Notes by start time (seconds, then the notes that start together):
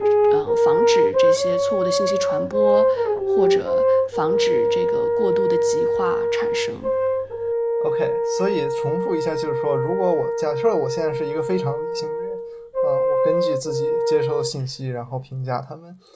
0.00 G#4
0.46 A#4
1.13 C5
1.36 C#5
2.51 C5
2.96 A#4
3.05 G#4
3.17 G4
3.64 C5
4.12 A#4
6.82 C5
7.30 A#4
12.73 C5
13.64 A#4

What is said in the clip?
嗯，防止这些错误的信息传播。或者防止这个过度的极化产生。OK，所以重复一下，就是说，如果我假设我现在是一个非常理性的人，啊，我根据自己接收信息，然后评价他们，